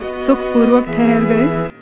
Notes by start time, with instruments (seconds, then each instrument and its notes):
0.00 cello B3, viola B3, violin F#4 D#5
0.86 cello E3, violin G#4 E5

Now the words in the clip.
सुखपूर्वक ठहर गए